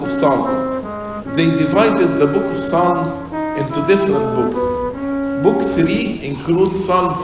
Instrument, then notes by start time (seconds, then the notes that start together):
bassoon
0.00 C#4
0.44 C4
0.82 G#3
1.24 C#4
3.31 D#4
3.69 E4
4.10 A3
4.52 B3
4.92 C#4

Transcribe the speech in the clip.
of Psalms. They divided the book of Psalms into different books. Book 3 includes Psalm